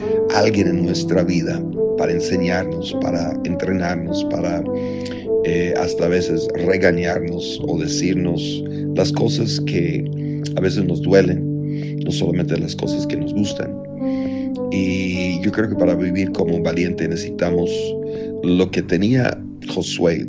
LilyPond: \new Staff \with { instrumentName = "tuba" } { \time 4/4 \tempo 4 = 103 a4 e2 a4 | b4 c'4 cis'4 d'4 | b4 a2.~ | a4 d2.~ |
d1~ | d2 d'4 cis'4 | c'4 b4 cis'4 d'4 | gis2 a2 | }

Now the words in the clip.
alguien en nuestra vida para enseñarnos, para entrenarnos, para eh, hasta a veces regañarnos o decirnos las cosas que a veces nos duelen, no solamente las cosas que nos gustan. Y yo creo que para vivir como un valiente necesitamos lo que tenía Josué.